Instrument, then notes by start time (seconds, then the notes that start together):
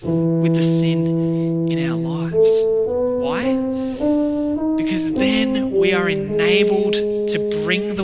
tuba
0.04 E3
2.30 A3
2.86 B3
3.42 C4
3.99 D4
4.56 D#4
5.15 C4
5.70 G3
6.27 G#3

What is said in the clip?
with the sin in our lives. Why? Because then we are enabled to bring the